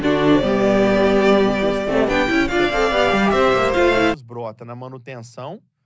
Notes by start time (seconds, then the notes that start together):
0.00 D3 D4 F#4 D5
0.41 G3 B3 G4
1.86 A3 C4
2.07 B3 D4 G5
2.27 C#4 E4
2.47 D4 F4 D5 F5
2.72 C4 A4
2.91 B3 G4
3.12 G3
3.29 C4 C5 E5
3.53 A#3
3.73 A3 F4 F5
3.96 E4